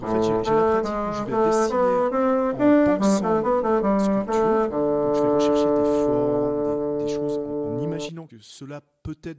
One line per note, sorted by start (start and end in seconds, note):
0.02 0.44 A2
0.44 0.82 A3
0.82 1.25 G#3
1.30 1.69 A3
1.69 2.11 B3
2.11 2.53 C4
2.58 2.99 D4
2.99 3.20 G3
3.22 3.43 A3
3.43 3.62 B3
3.62 3.81 A3
3.81 4.24 G3
4.26 4.69 A3
4.69 8.09 D3